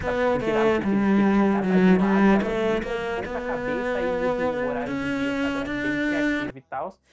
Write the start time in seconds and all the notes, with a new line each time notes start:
0.02 B3
0.40 A3
0.83 G3
1.62 F#3
1.99 G3
2.41 A3
2.82 A#3
3.25 B3
4.86 C#4
5.65 D4